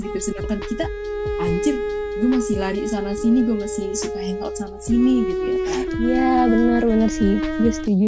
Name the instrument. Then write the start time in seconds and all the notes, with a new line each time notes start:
viola
0.02 G#4
4.90 F#4
5.87 E4
6.88 D#4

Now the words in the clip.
gitu. Sedangkan kita anjir gue masih lari sana sini gue masih suka hangout sana sini gitu ya kan. Iya bener bener sih. Gue setuju